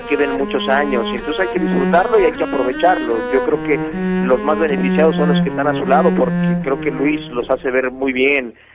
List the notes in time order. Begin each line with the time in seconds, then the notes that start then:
0.00 A#3
0.40 G#3
1.19 A#3
1.55 F#3
1.95 B3
2.34 C#4
2.72 D#4
3.10 B3
3.53 D#3
3.92 F#3
4.29 G#3
4.69 F#3
5.08 F3
5.47 C#3
5.83 F#3
6.25 F3
6.61 D#3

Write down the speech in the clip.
queden muchos años y entonces hay que disfrutarlo y hay que aprovecharlo. Yo creo que los más beneficiados son los que están a su lado porque creo que Luis los hace ver muy bien.